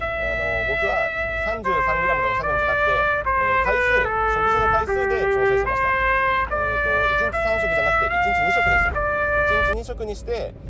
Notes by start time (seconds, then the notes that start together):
0.00 E5
1.64 C5
2.42 D5
3.25 C5
3.64 B4
4.05 A4
4.87 G4
5.65 C5
6.50 D5
7.32 E5
8.09 F5
8.94 D5